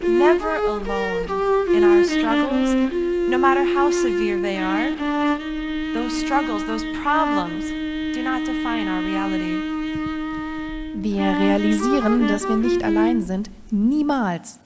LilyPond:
\new Staff \with { instrumentName = "viola" } { \time 4/4 \tempo 4 = 145 f'4 gis'4 ais'4 g'4 | f'4 dis'8 d'8 c'4 f'4~ | f'2. dis'4 | d'4 dis'2.~ |
dis'4 d'4 dis'2~ | dis'1~ | dis'2. d'4 | dis'8 g'8 gis'8 d'8 g'8 f'8 e'4 | }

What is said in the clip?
never alone in our struggles, no matter how severe they are. Those struggles, those problems do not define our reality. Wir realisieren, dass wir nicht allein sind, niemals